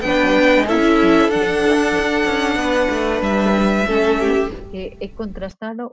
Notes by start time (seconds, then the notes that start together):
0.00 B3 D4 B4 G5
0.66 C#4 E4 A4 E5
1.28 D4 F#5
2.25 C#4
2.55 B3 B4
2.89 A3
3.21 G3 E5
3.86 A3 C#4 A4
4.19 G4